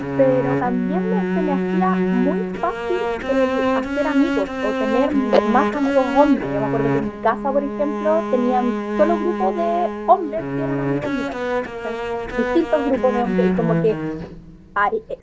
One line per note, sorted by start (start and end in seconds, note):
0.00 0.63 C#3
0.63 2.54 F#3
2.56 3.20 A#3
3.22 3.83 C4
3.83 4.46 C#4
4.46 5.10 C4
5.12 5.73 G#3
5.73 6.37 C#4
6.42 7.02 C#3
7.02 10.38 G#3
10.38 11.02 C#3
11.05 11.32 C#4
11.32 11.64 B3
11.65 12.29 A#3
12.30 12.60 B3
12.60 12.92 A#3
12.96 13.25 G#3
13.25 13.57 F#3
13.57 13.88 E3
13.88 14.20 D#3